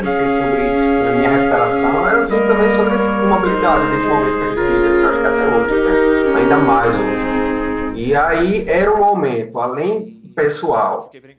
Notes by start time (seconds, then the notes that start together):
0.00 C#4 G#4 F5
2.28 G3 A#3 A#4 D#5
2.88 C#5
3.44 G#3 D#4 C5
4.00 G#4
4.55 C#3 F4 A#4
5.13 A#3
5.67 D#3 D#4 G4
6.24 C#4
6.82 G#2 C4 D#4 G#4